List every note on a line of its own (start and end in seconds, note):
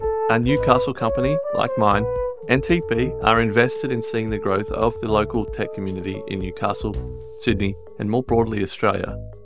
0.00 0.45 A4
0.45 0.92 B4
0.96 1.43 C#5
1.43 1.66 D5
1.66 1.90 C5
1.92 2.37 B4
2.37 8.27 A4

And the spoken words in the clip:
A Newcastle company like mine, NTP are invested in seeing the growth of the local tech community in Newcastle, Sydney, and more broadly Australia.